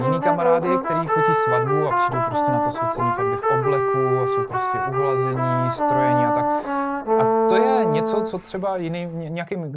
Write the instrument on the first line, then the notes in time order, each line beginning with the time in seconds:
trombone
0.00 C4
0.20 D4
0.39 B3
0.64 C4
0.84 E4
1.08 A4
1.66 G4
1.90 F4
2.12 E4
2.31 D4
2.74 E4
2.98 F4
3.17 G4
3.42 A4
3.62 G4
4.52 F#4
4.92 G4
5.36 E4
5.77 D4
6.63 C#4
7.05 A3